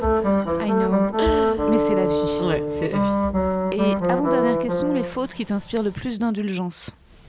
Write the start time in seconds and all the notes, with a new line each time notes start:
0.00 A3
0.23 G3
0.45 E3
0.67 A3
0.90 G3
1.11 A3
1.56 D3
2.91 G3
3.32 F#3
3.77 G3
3.99 F3
4.22 E3
4.67 F3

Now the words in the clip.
I know. Mais c'est la vie. ouais, c'est la vie. Et avant-dernière question, les fautes qui t'inspirent le plus d'indulgence